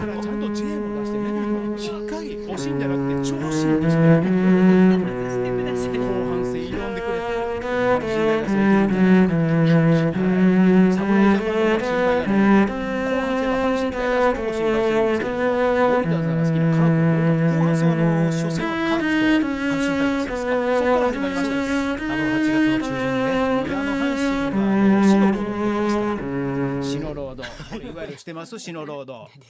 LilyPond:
\new Staff \with { instrumentName = "cello" } { \time 4/4 \tempo 4 = 71 gis2. cis4 | dis8 e8 fis4 b,2 | ais4 b8 a8 g8 fis8 e4 | fis4 g8 a8 b8 g8 c'4~ |
c'8 b8 a4 b4 e4~ | e2 e'8 dis'8 cis'4 | b4 cis'4 dis'4 c'4 | cis'4 g4 gis4 cis4 | }